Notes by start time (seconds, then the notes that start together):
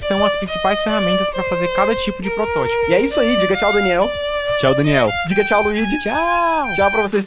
0.01 D5
0.47 D#5
0.88 D5
1.32 C5
2.23 A#4
3.11 D5
3.52 F5
4.01 D5
4.83 D#5
5.06 F5
5.29 G5
5.75 G#5
6.63 G5